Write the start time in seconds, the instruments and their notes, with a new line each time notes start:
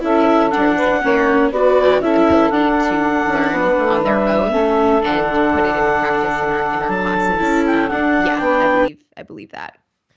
0.00 bassoon C#4, viola E4, saxophone A4, clarinet E5
0.50 viola D4, bassoon D4, clarinet F#5
0.76 saxophone B4
1.01 bassoon A#3, viola C#4, saxophone C#5
1.50 bassoon B3, viola F#4, saxophone B4, clarinet D5
2.00 bassoon C#4, viola E4, saxophone A4, clarinet E5
2.50 bassoon D4, viola D4, clarinet F#5
3.27 bassoon C#4
3.51 bassoon B3, saxophone B4
3.77 bassoon A3
4.03 bassoon G3, clarinet E5
4.51 bassoon A3, viola C#4, saxophone A4
5.01 bassoon D3, viola D4, clarinet F#5
6.88 bassoon F#3, clarinet A5
7.38 bassoon C#4, viola E4
7.66 clarinet G5
7.88 bassoon D4, viola D4, clarinet F#5
8.37 bassoon B3, saxophone B4, clarinet G5